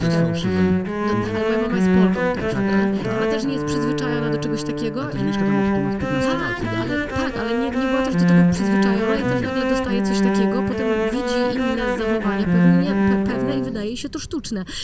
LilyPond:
\new Staff \with { instrumentName = "cello" } { \time 4/4 \tempo 4 = 140 e4 fis4 gis4 a4 | fis4 b8 a8 g4 a4 | d1 | g2 c'4 f'8 e'8 |
d'8 c'8 ais4 c'4 f4 | g4 a8 b8 c'4 g4~ | g4 a4 b4 c'8 b8 | a8 g8 f4 g4 c4 | }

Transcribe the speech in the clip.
jest fałszywe. No tak, ale moja mama jest Polką też, tak, nie? tak? Ona też nie jest przyzwyczajona do czegoś takiego. Ale też mieszka tam od ponad 15 tak, lat, nie? Ale, tak, ale nie, nie była też do tego przyzwyczajona i mm. też nagle dostaje coś takiego, potem widzi inne zachowania pewne, pe, pewne i wydaje się to sztuczne.